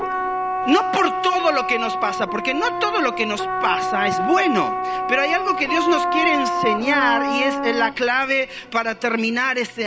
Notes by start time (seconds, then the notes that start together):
0.00 F#4
2.26 F4
3.38 F#4
5.67 F4
6.82 C#4